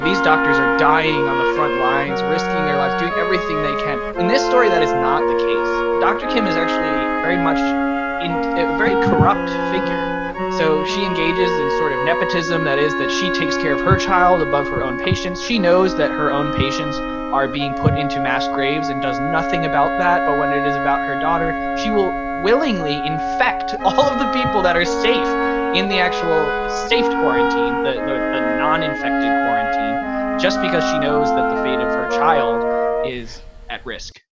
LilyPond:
<<
  \new Staff \with { instrumentName = "flute" } { \time 4/4 \tempo 4 = 58 ais'4 cis''4 fis''4 dis''4 | f''4 cis''4 dis''4 f''4~ | f''8 fis''8 gis''4 ais''2 | gis''1~ |
gis''4 f''2.~ | f''2 fis''4 gis''4 | fis''2. dis''4 | f''4 dis''4 f''8 dis''8 cis''8 dis''8 | }
  \new Staff \with { instrumentName = "oboe" } { \time 4/4 f'4 ais'8 c''8 cis''2 | c''4 ais'4 gis'2 | ais'4 b'4 cis''2~ | cis''2. dis''4~ |
dis''4 cis''2.~ | cis''2. dis''4 | cis''4 b'4 ais'4 gis'4~ | gis'4. fis'8 f'2 | }
  \new Staff \with { instrumentName = "clarinet" } { \time 4/4 cis'4 f'4 ais'4 gis'4 | f'2 dis'4 cis'4~ | cis'2 fis'2 | f'2. dis'4~ |
dis'4 gis'2.~ | gis'1 | cis'4 gis'4 cis'4 dis'4 | cis'4 c'2 ais4 | }
  \new Staff \with { instrumentName = "bassoon" } { \time 4/4 ais2 fis4 gis4 | a4 ais4 c'4 cis'4 | ais4 f4 fis8 gis8 ais8 b8 | cis'2. c'4~ |
c'4 cis'2.~ | cis'2. c'4 | ais4 gis4 ais4 c'4 | cis'4 gis4 a4 ais4 | }
>>